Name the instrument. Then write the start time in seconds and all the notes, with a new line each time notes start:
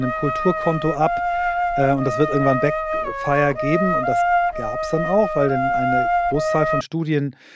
flute
0.00 D#5
0.98 F5
1.96 D#5
3.04 C#5
3.55 D#5
4.02 F5
4.51 D#5
5.48 F5
6.33 D#5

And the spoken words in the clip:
dem Kulturkonto ab. Äh, und das wird irgendwann Backfire geben. Und das gab es dann auch, weil dann eine Großzahl von Studien